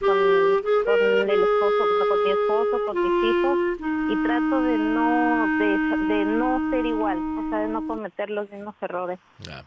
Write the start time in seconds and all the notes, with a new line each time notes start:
0.01 G4
0.63 G#4
0.84 A#4
1.26 G#4
2.92 F4
3.79 D#4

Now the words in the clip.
Con, con el esposo, bueno, con mi esposo, con mis hijos. Y trato de no. De, de no ser igual. O sea, de no cometer los mismos errores.